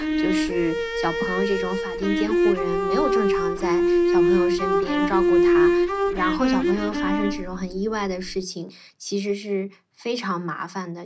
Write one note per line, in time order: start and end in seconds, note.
0.00 0.49 D#4
0.49 2.02 A#4
2.02 2.27 D#4
2.29 2.55 F4
2.55 3.58 G4
3.60 4.58 F4
4.58 4.84 G4
4.87 5.11 D4
5.11 5.87 F4
5.87 6.13 G4
6.17 6.39 D#4
6.39 6.63 C4
6.63 6.76 F4
6.77 6.90 D#4
6.93 7.44 D4